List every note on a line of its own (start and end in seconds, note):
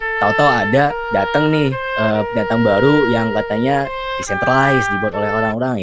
0.00 0.84 A4
0.87 1.71 A#4
1.71 2.13 C5
2.13 3.83 A#4
3.83 4.26 C5
4.26 5.12 G4
5.13 5.54 A4